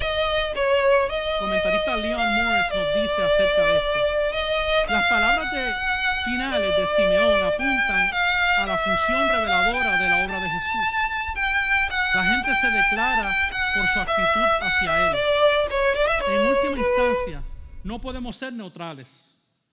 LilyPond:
\new Staff \with { instrumentName = "violin" } { \time 4/4 \tempo 4 = 111 dis''4 cis''4 dis''2 | f''4 d''2. | dis''4 f''4 fis''2 | d''2 g''4 f''4 |
e''4. f''8 g''4 a''4~ | a''4 g''4 fis''4 g''4 | a''8 g''8 fis''4 e''4 fis''8 e''8 | d''4 cis''8 d''16 e''16 cis''4 b'4 | }